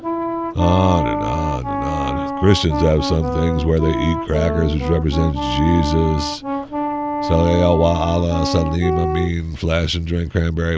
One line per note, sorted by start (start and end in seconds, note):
0.00 0.53 E4
0.53 1.59 D4
1.59 2.65 C#4
2.66 2.93 D4
2.93 3.17 C#4
3.17 3.70 B3
3.75 4.26 E4
4.26 4.77 A3
4.77 5.03 B3
5.07 5.32 C#4
5.32 6.38 D4
6.38 6.65 C#4
6.68 8.25 D4
8.25 8.78 C#4
8.78 9.31 F#4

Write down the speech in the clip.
On and on and on. Christians have some things where they eat crackers, which represents Jesus. Sallallahu Allah Salim Amin, flash and drink cranberry.